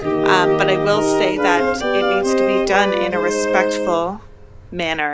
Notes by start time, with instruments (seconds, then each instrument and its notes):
0.00 tuba D#3, horn A#3, violin G4, clarinet D#5
0.92 tuba D#4, horn G4, violin A#4
1.31 tuba D4, horn G#4, violin B4, clarinet F5
1.55 tuba C4, violin C5
1.79 tuba B3, horn G4, violin D5, clarinet G5
2.00 clarinet F5
2.22 tuba C4, violin C5, clarinet D#5
2.67 tuba G3, violin B4, clarinet D5
2.90 horn F4
3.10 tuba G#3, horn D#4, violin C5, clarinet C5